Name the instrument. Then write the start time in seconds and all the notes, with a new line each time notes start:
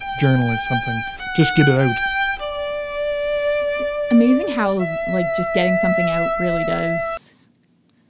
violin
0.00 G5
1.19 F#5
1.78 G5
2.39 D5
4.78 E5